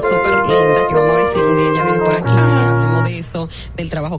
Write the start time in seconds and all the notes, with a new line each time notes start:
0.00 A3 F4 C5 F5
0.22 G3 A#4
0.46 A3 C5 D#5
0.91 A#3 A#4 D5
1.32 D#3 G4 C5
1.78 F3 F4 A4
1.99 D#4
2.22 A#2 C#4 F4 A#4